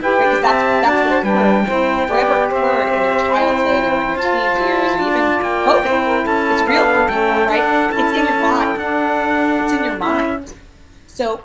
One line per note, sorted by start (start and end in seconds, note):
0.00 0.21 E4
0.00 0.85 G4
0.00 0.43 B4
0.00 0.43 G5
0.22 0.42 D4
0.42 0.83 C4
0.42 0.86 E5
0.42 1.24 A5
0.83 1.22 D4
0.83 1.25 F#4
0.83 1.07 D5
1.08 1.22 C5
1.22 1.64 G3
1.22 1.66 D4
1.22 1.64 B4
1.22 2.49 G5
1.66 2.08 C4
1.66 2.08 E4
1.66 2.07 C5
2.07 2.49 B3
2.07 3.33 G4
2.07 2.48 D5
2.48 4.15 C4
2.48 4.98 C5
2.48 3.34 E5
3.34 4.17 E4
3.34 4.17 G5
4.15 4.57 F4
4.15 5.85 F4
4.15 5.42 A5
4.59 4.98 E4
4.98 5.40 D4
4.98 5.84 D5
5.41 5.83 A#3
5.41 6.26 G5
5.84 6.25 C4
5.84 6.69 E4
5.84 6.05 C5
6.05 6.23 A#4
6.23 6.66 C#4
6.23 10.40 A4
6.23 6.67 A5
6.66 7.08 B3
6.66 7.09 D4
6.66 7.08 F5
7.08 7.48 A3
7.08 7.50 C#4
7.08 7.50 G5
7.48 7.90 D4
7.48 7.93 D4
7.48 7.91 F#5
7.91 8.74 C#4
7.91 8.13 E4
7.91 8.54 A5
8.13 8.34 D4
8.35 8.77 E4
8.57 8.78 G5
8.76 10.01 D4
8.76 9.98 D4
8.76 10.00 F#5
9.98 10.43 C#4
9.98 10.40 E4
9.98 10.42 E5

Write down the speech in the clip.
right? Because that's that's what occurred. Whatever occurred in your childhood or in your teenage years or even COVID, it's real for people, right? It's in your body it's in your mind. So